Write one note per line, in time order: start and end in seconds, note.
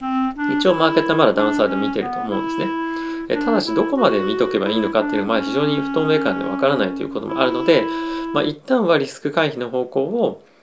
0.00 0.33 C4
0.35 0.65 D4
0.65 1.31 E4
1.33 1.63 D4
1.63 1.96 C#4
1.98 2.29 B3
2.29 3.28 E4
3.31 3.63 D4
3.63 3.94 E4
3.94 4.60 F#4
4.61 4.94 E4
4.97 5.25 D4
5.25 7.23 C#4
7.26 8.54 E4